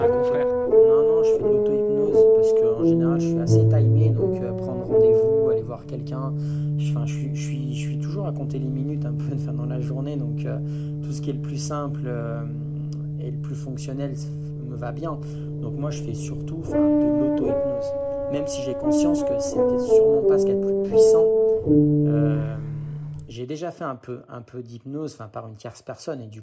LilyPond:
\new Staff \with { instrumentName = "tuba" } { \time 4/4 \tempo 4 = 86 b4 a4 gis4 a4 | e4 a,4 fis4 a4 | d1~ | d1~ |
d1~ | d1 | d'4 cis'2 d'8 cis'8 | b8 a8 g4 a4 d4 | }